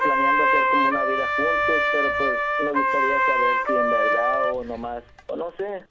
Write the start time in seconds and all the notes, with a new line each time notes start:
0.00 C5
0.91 D5
2.74 C5
3.66 D5